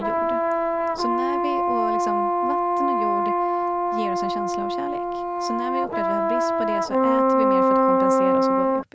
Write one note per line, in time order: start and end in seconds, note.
0.00 0.97 E4
0.97 5.89 F4
5.91 6.88 E4
6.88 8.83 C4